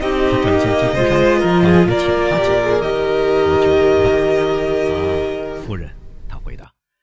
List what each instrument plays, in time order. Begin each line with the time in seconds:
0.00 cello C4, viola D#4, violin G4 D#5
0.48 cello A#3
0.93 cello G#3, viola F4, violin C5
1.39 cello F3, violin A#4
1.64 violin G#4
1.88 cello A#3, violin A#4 D5
2.33 cello A#2, viola G4
2.61 viola G#4
2.81 cello D#3, viola G4, violin D#5